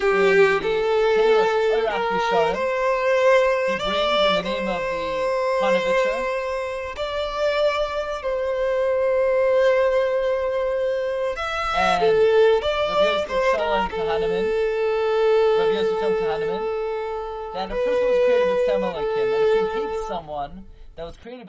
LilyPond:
\new Staff \with { instrumentName = "violin" } { \time 4/4 \tempo 4 = 95 g'4 a'2 ais'4 | c''2 d''4 c''4~ | c''2. d''4~ | d''4 c''2.~ |
c''2 e''4 a'4 | d''4 c''8 ais'8 a'2~ | a'1 | b'2 a'2 | }